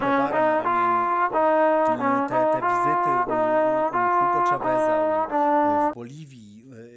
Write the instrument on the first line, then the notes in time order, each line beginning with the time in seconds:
trombone
0.00 C#4
0.32 D#4
0.64 F4
1.33 D#4
1.98 C#4
2.30 D#4
2.61 F4
3.29 D#4
3.92 F4
4.63 D#4
5.29 D4